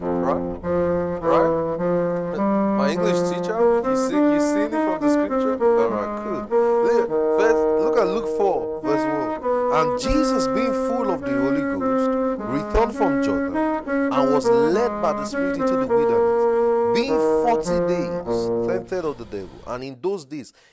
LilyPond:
\new Staff \with { instrumentName = "bassoon" } { \time 4/4 \tempo 4 = 102 f,4 f4 e4 f4 | g4 f4 ais8 c'8 d'4 | dis'8 d'8 c'8 ais8 gis4 ais4 | dis2. dis'4 |
b4 c'2 cis'4 | c'4 gis4 cis'4 dis'8 cis'8 | c'8 ais8 gis4 cis'8 c'8 ais4~ | ais4 dis4 f4 ais,4 | }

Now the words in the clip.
right? Right? My English teacher, you see you seen it from the scripture? Alright, cool. First, look at Luke 4, verse 1. And Jesus, being full of the Holy Ghost, returned from Jordan and was led by the Spirit into the wilderness, being 40 days tempted of the devil. And in those days,